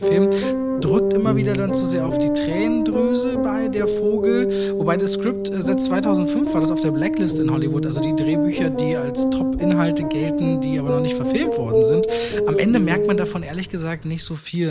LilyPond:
\new Staff \with { instrumentName = "tuba" } { \time 4/4 \tempo 4 = 144 g4 c'4 g4 c4 | c'4 d'4 dis'4 b4 | c'4 gis4 g2~ | g4. c'4 d'4 dis'8~ |
dis'4. dis4. dis'4 | d'8 c'8 b4 c'4 d'4 | dis'8 d'8 c'4 b4 c'8 ais8 | a4 ais8 gis8 g8 dis8 gis4 | }